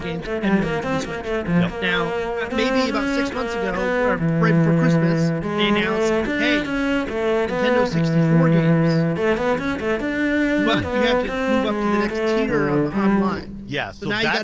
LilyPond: \new Staff \with { instrumentName = "cello" } { \time 4/4 \tempo 4 = 144 ais8 a8 g8 ais8 c'8 ais8 a8 f8 | ais2 c'4 cis'4 | ais4 b4 e2~ | e4 gis4 a4 d'4 |
cis'4 a4 b4 e4~ | e2 a8 b8 cis'8 a8 | d'2 b4 c'4 | gis4 a4 d4 g4 | }